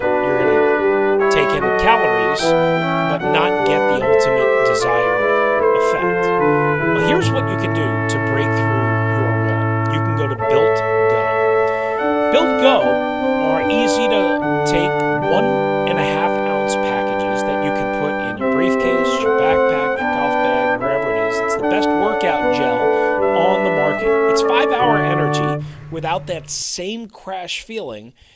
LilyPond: <<
  \new Staff \with { instrumentName = "trumpet" } { \time 4/4 \tempo 4 = 75 b'4. cis''8 dis''4 g''4 | fis''4 e''4 d''4 c''4 | b'4 a'2.~ | a'4 e''2 fis''4 |
g''2 fis''4 g''4~ | g''2. e''4 | fis''4 g''4 e''4 fis''4~ | fis''4 e''4. d''4. | }
  \new Staff \with { instrumentName = "horn" } { \time 4/4 fis'4 g'4 a'4 e''4 | a'8 b'8 c''4 b'4. a'8~ | a'8 gis'8 e'2.~ | e'4 cis''2 d''4~ |
d''8 c''8 b'4 a'4 b'4~ | b'2. g'4 | c''4 b'4 a'2 | b'2 a'2 | }
  \new Staff \with { instrumentName = "trombone" } { \time 4/4 d'4. e'8 fis'4 b8 cis'8 | d'4 a'8 g'8 f'8 e'4 f'8~ | f'8 e'16 d'16 cis'2.~ | cis'4 a'2. |
d'1~ | d'2. c'4~ | c'4 d'4 e'4 d'4~ | d'2 cis'4 fis'4 | }
  \new Staff \with { instrumentName = "tuba" } { \time 4/4 b8 a8 g4 fis4 e4 | fis8 g8 a4. gis8 a8 f8 | d8 e8 a,2.~ | a,4 a2 d'8 c'8 |
b8 c'8 d'4 d4 g4~ | g2. c'8 b8 | a4 b4 cis'4 d'8 cis'8 | b8 a8 g4 a4 d4 | }
>>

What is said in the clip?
you're going to take in the calories, but not get the ultimate desired effect. Well, here's what you can do to break through your wall. You can go to Built Go. Built Go are easy to take one and a half ounce packages that you can put in your briefcase, your backpack, your golf bag, wherever it is. It's the best workout gel on the market. It's five hour energy without that same crash feeling